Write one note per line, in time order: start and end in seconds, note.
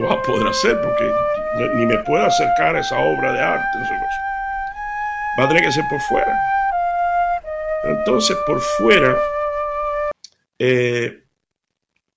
0.00 0.67 C5
0.68 1.34 D5
1.34 2.01 D#5
2.04 2.71 F5
2.72 4.73 G5
4.73 6.08 G#5
6.08 6.71 G5
6.71 7.39 F5
7.43 8.11 D#5
8.11 10.12 D5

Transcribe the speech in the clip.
va a poder hacer porque ni me puedo acercar a esa obra de arte, no sé cosa. Va a tener que ser por fuera. Pero entonces por fuera, eh,